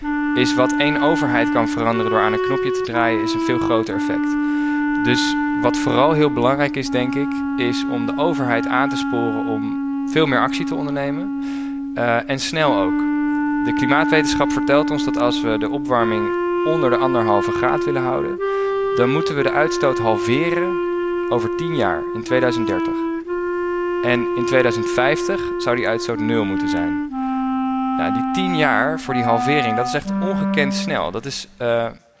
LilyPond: \new Staff \with { instrumentName = "clarinet" } { \time 4/4 \tempo 4 = 62 d'2 fis'4 e'4 | d'2. cis'4~ | cis'1~ | cis'4 d'2.~ |
d'8 f'2~ f'8 g'4 | f'2. e'4 | f'2. d'4 | c'2 b4 g4 | }